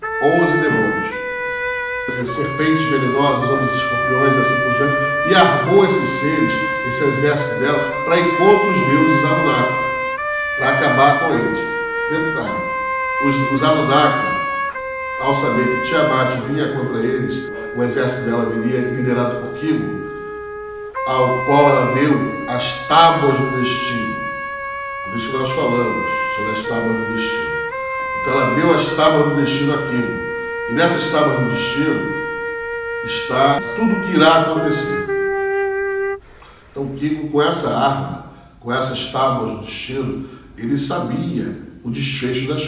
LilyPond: \new Staff \with { instrumentName = "trumpet" } { \time 4/4 \tempo 4 = 53 a'4 b'4 cis''4 d''4~ | d''4 c''4. b'8 c''4~ | c''4 d''4 ais'4 c''4 | cis''4 c''4. gis'4.~ |
gis'2~ gis'8 c''4 cis''8~ | cis''2~ cis''8 c''4 ais'8~ | ais'8 c''4 ais'2~ ais'8~ | ais'2~ ais'8 gis'8 g'4 | }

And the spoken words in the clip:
11 demônios. Serpentes venenosas, homens escorpiões, assim por diante, e armou esses seres, esse exército dela, para encontrar os deuses Anunnaki, para acabar com eles. Detalhe: os, os Anunnaki ao saber que Tiamat vinha contra eles, o exército dela viria liderado por Kingo, ao qual ela deu as tábuas do destino. Por isso que nós falamos sobre as tábuas do destino. Então ela deu as tábuas do destino a Kingo. E nessas tábuas do destino está tudo o que irá acontecer. Então Kingo, com essa arma, com essas tábuas do destino, ele sabia o desfecho das